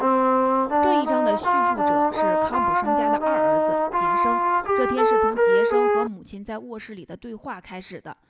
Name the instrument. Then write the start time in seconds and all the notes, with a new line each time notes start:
trombone
0.00 C4
0.69 D4
1.05 D#4
1.44 F4
1.77 D4
2.15 D#4
2.52 F4
2.84 D4
3.20 D#4
3.92 F4
4.65 G4
4.97 A4
5.36 A#4
5.70 G#4